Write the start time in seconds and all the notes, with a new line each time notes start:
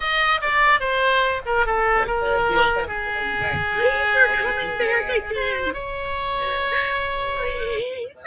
0.00 D#5
0.41 D5
0.80 C5
1.45 A#4
1.66 A4
2.06 A#4
2.87 G#4
5.35 C5
5.73 C#5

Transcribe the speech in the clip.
Okay, her son is autistic. Her son did something to them black people. Please, they're coming back ass. again! Yeah. yeah. Please